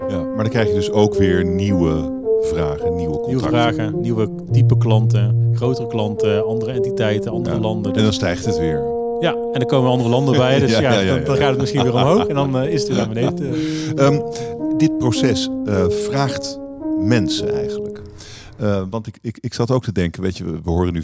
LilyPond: \new Staff \with { instrumentName = "tuba" } { \time 4/4 \tempo 4 = 107 c'4 gis4 g4 c'4 | a4 ais4 dis4 f4 | ais,2 ais4 a4 | g4 f4 c'4 ais4~ |
ais1 | gis4 ais8 gis8 fis8 gis8 fis8 f8 | dis4 ais4 dis'4 c'4 | gis4 cis'4 dis'4 gis4 | }